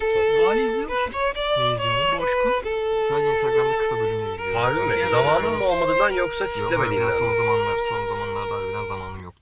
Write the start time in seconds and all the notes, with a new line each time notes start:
0.00 A4
0.88 B4
1.12 C#5
1.35 D5
1.77 C#5
2.19 B4
2.63 A4
4.37 A#4
5.70 C5
6.09 A#4